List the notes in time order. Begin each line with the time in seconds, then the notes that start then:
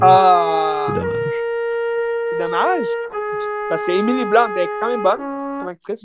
0.00 G#4
1.01 A#4
3.13 G#4
5.17 C#4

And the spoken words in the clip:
Ah! C'est dommage. C'est dommage. Parce que Emily Blunt est quand même bonne comme actrice.